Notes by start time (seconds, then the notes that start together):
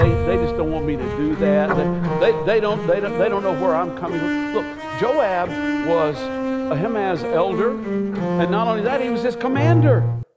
0.00 A#3
1.00 G#3
1.36 G3
1.73 F3
2.06 D#3
2.74 G#3
3.06 A#3
3.39 C4
4.10 D4
4.76 D#4
5.48 D4
6.13 C4
7.16 A#3
7.51 A3
7.83 G3
8.18 F3
8.88 A#3
9.55 A#2